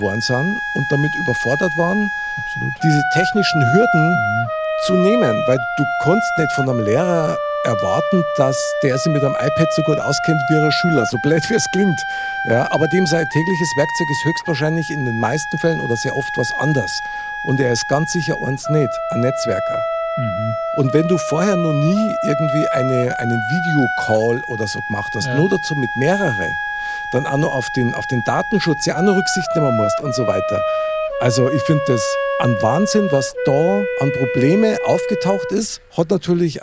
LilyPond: \new Staff \with { instrumentName = "clarinet" } { \time 4/4 \tempo 4 = 54 gis''2~ gis''8 fis''8 f''4 | dis''4 f''4 d''2 | dis''4 f''4 g''2 | ais''4 gis''2.~ |
gis''8. e''2 dis''4 e''16~ | e''8. fis''4 gis''2~ gis''16~ | gis''2 fis''8 e''8 dis''4 | cis''2 b'2 | }